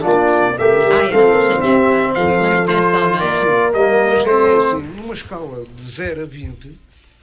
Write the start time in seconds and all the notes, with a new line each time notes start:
0.00 A#3 D4 F4
0.06 D5
0.58 A3 G4 A#4 E5
0.84 G3
1.11 A3 C4 A4 F5
1.32 A#3
1.60 C4 G4 E5
2.14 F3 A4 F5
2.67 F4 C5
3.19 A#3 A#4 D5
3.73 G3 A#3 D#5
4.23 A3 C4 A4 C5